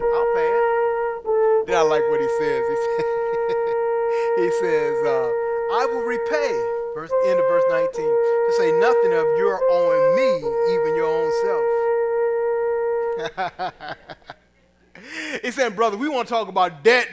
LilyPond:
\new Staff \with { instrumentName = "horn" } { \time 4/4 \tempo 4 = 144 ais'2. a'4 | ais'1~ | ais'1~ | ais'1~ |
ais'4 c''2 ais'4~ | ais'2. c''4~ | c''4 ais'2.~ | ais'1 | }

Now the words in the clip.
I'll pay it. Then I like what he says. He, say, he says, uh, I will repay, verse, end of verse 19, to say nothing of your owing me, even your own self. He said, brother, we want to talk about debt.